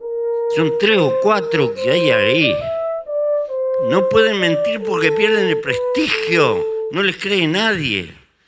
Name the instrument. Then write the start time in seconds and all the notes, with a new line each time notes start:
horn
0.00 A#4
0.88 C5
1.32 A#4
1.75 C5
2.41 D5
2.60 E5
3.06 D5
3.48 C5
4.38 D5
4.78 A4
5.64 B4
6.10 A4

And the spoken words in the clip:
Son tres o cuatro que hay ahí. No pueden mentir porque pierden el prestigio. No les cree nadie.